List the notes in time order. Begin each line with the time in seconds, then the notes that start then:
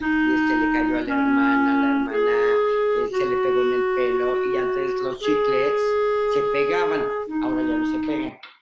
0.00 D#4
1.06 C#4
2.09 G#4
3.09 F#4
5.20 G#4
7.27 D#4